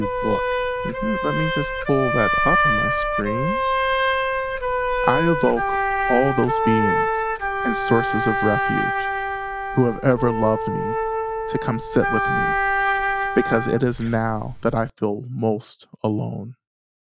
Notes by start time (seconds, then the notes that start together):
0.00 B4
0.93 C5
1.85 D5
3.24 C5
4.60 B4
5.56 G4
6.47 A4
7.39 G4
10.15 A4
11.99 G4